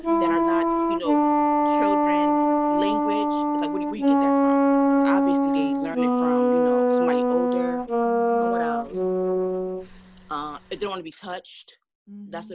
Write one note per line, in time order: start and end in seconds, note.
0.00 0.98 E4
1.01 3.94 D4
3.94 5.90 C#4
5.90 7.85 B3
7.85 8.83 A#3
8.85 9.84 F#3